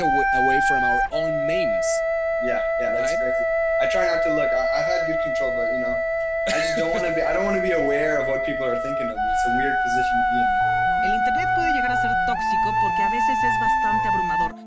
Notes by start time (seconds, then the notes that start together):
0.00 G5
1.11 E5
9.14 F#5
12.34 A5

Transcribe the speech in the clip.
away, away from our own names. Yeah, yeah, that's Right? crazy. I try not to look. I, I've had good control, but you know, I just don't want to be. I don't want to be aware of what people are thinking of me. It's a weird position to be in. El Internet puede llegar a ser tóxico porque a veces es bastante abrumador.